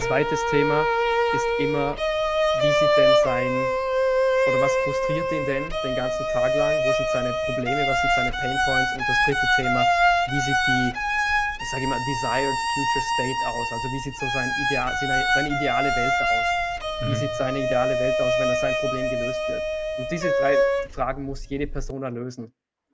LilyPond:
\new Staff \with { instrumentName = "violin" } { \time 4/4 \tempo 4 = 92 ais'2. dis''4 | d''4 c''2.~ | c''8. dis''2. f''16~ | f''8. fis''4 gis''8 fis''8 f''4 fis''16~ |
fis''8. gis''4 ais''2~ ais''16~ | ais''4.~ ais''16 gis''4 fis''4 f''16~ | f''4.~ f''16 dis''2~ dis''16~ | dis''2. cis''4 | }